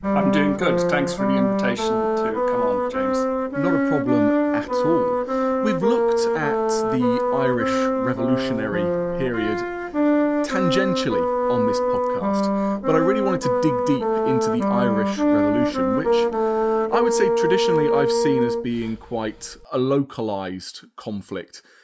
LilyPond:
\new Staff \with { instrumentName = "bassoon" } { \time 4/4 \tempo 4 = 103 g4 f4 g4 a4 | b4 c'4 cis'4 d'4 | b4 c'4 ais4 a4 | b4 c'4 c4 f4 |
f'4 d'4 c'4 b4~ | b4 g4 c'4 b4 | a4 g4 d'4 c'8 ais8 | a4 ais2. | }